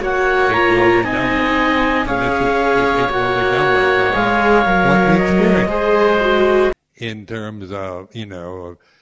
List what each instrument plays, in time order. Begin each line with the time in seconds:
0.00 cello A#3, viola F#4, oboe C#5, clarinet F#5
0.52 viola F4, clarinet A#5
1.03 cello C4, viola D#4, oboe D#5, clarinet G#5
2.05 cello C#4, viola G#4, oboe C#5, clarinet F5
3.09 cello A#3, viola F#4, clarinet F#5
4.13 cello G#3, viola G#4, clarinet F5
4.65 cello F#3, viola A#4
5.17 clarinet D#5
5.66 cello G#3, viola G#4, oboe C5
6.20 viola F#4